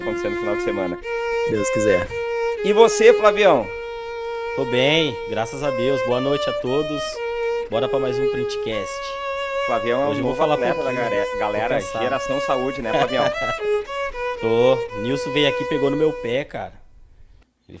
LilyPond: \new Staff \with { instrumentName = "violin" } { \time 4/4 \tempo 4 = 117 f'2 ais'4 c''4 | ais'4 gis'2 ais'4~ | ais'2. c''4 | d''4 dis''4 ais'4 gis'4~ |
gis'4 cis''2. | b'2. cis''4~ | cis''4 b'8 d''8 e''8 gis'8 cis''8 b'8 | ais'4 b'2. | }